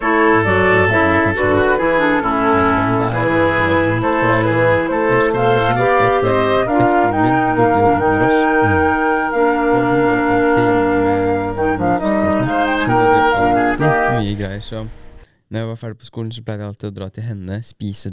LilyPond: <<
  \new Staff \with { instrumentName = "flute" } { \time 4/4 \tempo 4 = 135 cis''4 d''4 e''4 b'4~ | b'8 a'2~ a'8 b'4~ | b'4 c''4 b'4 c''4 | f''2 dis''4 f''4 |
g''4 f''4 g''2~ | g''4 f''2.~ | f''2 g''8 f''8 dis''4 | f''8 g''16 gis''16 g''4 f''4 dis''4 | }
  \new Staff \with { instrumentName = "oboe" } { \time 4/4 a'2.~ a'8 fis'8 | gis'4 e'2 gis'4~ | gis'4 a'4 gis'4 a'4 | c''4 d''4 c''4 ais'4~ |
ais'1~ | ais'1~ | ais'1 | c''4 ais'4. gis'8 g'4 | }
  \new Staff \with { instrumentName = "clarinet" } { \time 4/4 e'4 fis'4 e'4 fis'4 | e'8 d'8 cis'2 e'4~ | e'1 | a'4 g'2 f'4 |
dis'4. d'8 dis'2~ | dis'4 d'2.~ | d'2 dis'8 d'8 dis'4~ | dis'2 d'4 ais4 | }
  \new Staff \with { instrumentName = "bassoon" } { \time 4/4 a4 fis4 cis4 d4 | e4 a,2 e4~ | e4 a4 e4 a4~ | a4 b4 c'4 d'4 |
dis'4 ais4 dis2~ | dis4 ais2.~ | ais2 dis8 f8 g4 | gis4 ais4 ais,4 dis4 | }
>>